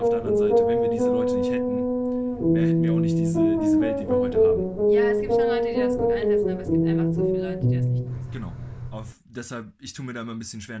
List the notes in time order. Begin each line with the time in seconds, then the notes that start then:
0.00 A#3
0.25 G#3
0.49 A#3
0.97 B3
2.40 E3
3.34 E4
3.57 D#4
3.80 C#4
4.08 B3
4.33 A3
4.55 F#3
4.77 G#3
5.29 A#3
5.74 B3
5.98 A#3
6.19 G#3
6.42 F#3
6.68 E3
7.17 F#3
7.61 B2